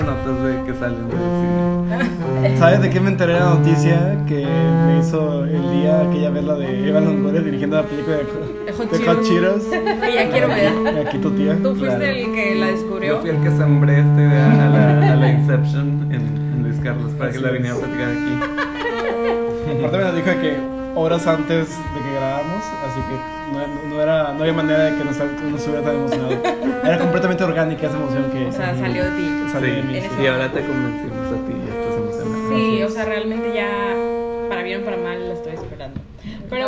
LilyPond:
\new Staff \with { instrumentName = "double bass" } { \time 4/4 \tempo 4 = 54 c'4 f4 c4 d4 | e4 f4 g4 gis4 | a4 b8 a8 g4 a4 | d1 |
d'4 ais4 c'4 d'8 dis'8~ | dis'2 d'4 ais4 | b4 c'4 d'4 dis'8 d'8 | c'8 ais8 a4 ais2 | }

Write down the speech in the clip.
notas de que salen de cine. ¿Sabes de qué me enteré de la noticia que me hizo el día aquella vez la de Eva Longoria dirigiendo la película de, Hot de Hot Cheetos? Que ya quiero ver. Aquí tu tía. Tú fuiste Claro. el que la descubrió. Yo fui el que sembré esta idea a la, a la Inception en, en Luis Carlos para que la viniera a platicar aquí. Aparte me lo dijo de que horas antes de que grabáramos, así que no, no- no era, no había manera de que nos, nos estuviera tan emocionado. Era completamente orgánica esa emoción que O sea, Ujú. salió de ti. salió de Sí, mí. En sí. y ahora te convencimos a ti y ya estás emocionada. Así Sí, o es. sea, realmente ya, para bien o para mal, la estoy esperando. Pero ¿Cuándo